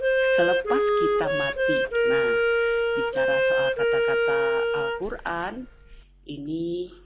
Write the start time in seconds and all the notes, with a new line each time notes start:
0.00 C5
0.64 G#4
1.23 C#5
1.55 C5
1.91 A#4
3.12 C5
3.76 A#4